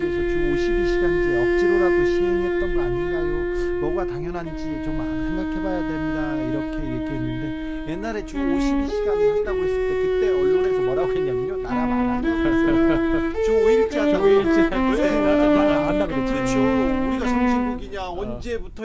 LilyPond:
\new Staff \with { instrumentName = "viola" } { \time 4/4 \tempo 4 = 108 f'1~ | f'1 | dis'1~ | dis'2. cis'4 |
gis'4 fis'2.~ | fis'4 b4 e'2 | a'4 d'8 g'8 e'8 c'8 d'4~ | d'4 c'2 b4 | }